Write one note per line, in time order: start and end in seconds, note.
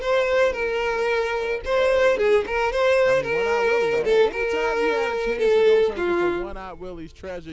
0.00 0.52 C5
0.52 1.60 A#4
1.65 2.17 C5
2.17 2.44 G#4
2.46 2.72 A#4
2.72 3.22 C5
3.22 4.03 A#4
4.04 4.31 A4
4.32 5.38 A#4
5.38 5.92 A4
5.96 6.50 F4